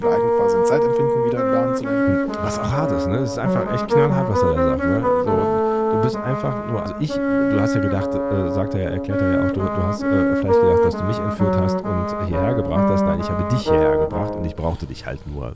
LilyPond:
\new Staff \with { instrumentName = "bassoon" } { \time 4/4 \tempo 4 = 132 ais2. c'4 | cis'4 gis4 cis4. fis8 | gis8 ais8 fis8 b8 c'8 cis'8 b8 a8~ | a4. gis2 cis'8~ |
cis'4. cis2~ cis8 | cis'4 gis4 cis'4 ais4 | gis4 fis4 gis4 cis4 | g4 gis4 dis4 gis,4 | }